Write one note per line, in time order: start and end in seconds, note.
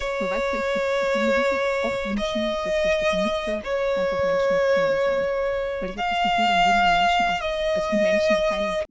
0.00 2.16 C#5
2.17 3.61 D#5
3.63 5.96 C#5
5.96 7.40 F5
7.40 8.85 D#5